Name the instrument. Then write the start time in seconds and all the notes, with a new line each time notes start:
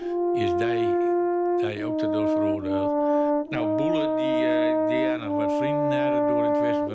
horn
0.00 F4
1.75 D#4
2.60 D4
3.46 D#4
5.19 D4